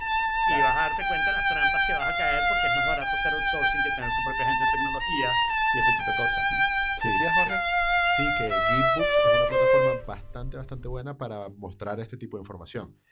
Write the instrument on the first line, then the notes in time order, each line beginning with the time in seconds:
violin
0.00 A5
0.99 G5
1.99 F5
3.00 G5
4.01 A5
5.00 A#5
5.50 A5
5.99 G5
7.00 A5
7.49 F5
8.50 E5
8.99 D5
9.50 C5